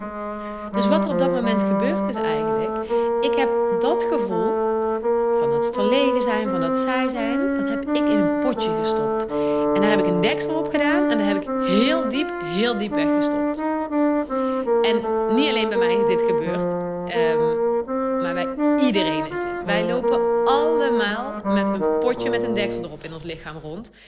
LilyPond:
\new Staff \with { instrumentName = "bassoon" } { \time 4/4 \tempo 4 = 84 gis4 g8 f8 g4 a4 | ais2 a4 ais4 | b4 c'4 cis'4 d'4 | a4 d2 d'4 |
c'4 f'4 d'4 dis'8 d'8 | c'8 ais8 a4 ais4 f4 | ais4 c'4 d'8 dis'8 f'8 f8 | ais4. gis8 g8 dis8 ais,4 | }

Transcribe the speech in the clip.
Dus wat er op dat moment gebeurt is eigenlijk, ik heb dat gevoel van dat verlegen zijn, van dat saai zijn, dat heb ik in een potje gestopt. En daar heb ik een deksel op gedaan en daar heb ik heel diep, heel diep weggestopt. En niet alleen bij mij is dit gebeurd, um, maar bij iedereen is dit. Wij lopen allemaal met een potje met een deksel erop in ons lichaam rond.